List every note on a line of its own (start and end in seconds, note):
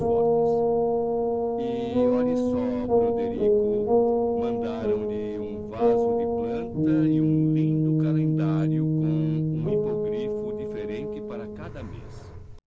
0.00 1.92 A#3
1.92 2.88 B3
2.88 3.36 A#3
3.38 3.87 G#3
3.87 4.82 A#3
4.82 5.78 G#3
5.78 6.74 A#3
6.74 9.64 D#3
9.65 11.59 G#3